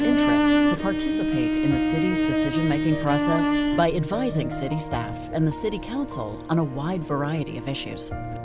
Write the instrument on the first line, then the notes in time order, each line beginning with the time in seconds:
viola
0.00 D4
0.79 D#4
3.08 D4
3.83 D#4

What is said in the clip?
interests to participate in the city's decision making process by advising city staff and the city council on a wide variety of issues.